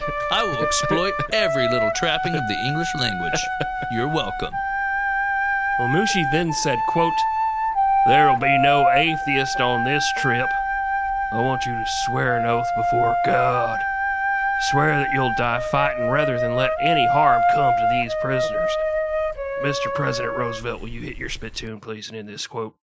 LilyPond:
\new Staff \with { instrumentName = "flute" } { \time 4/4 \tempo 4 = 93 d''2 e''4 fis''4~ | fis''2. g''4~ | g''2 a''2 | g''4 f''4 g''2~ |
g''2. f''4~ | f''4 g''2. | dis''2 f''2 | dis''2 cis''2 | }